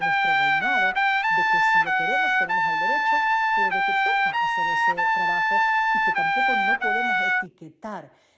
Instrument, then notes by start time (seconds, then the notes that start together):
trumpet
0.00 G5
0.61 F#5
0.95 G5
1.23 A5
1.85 F#5
2.48 A5
3.70 G5
4.32 A#5
4.97 A5
6.15 G5
6.80 F#5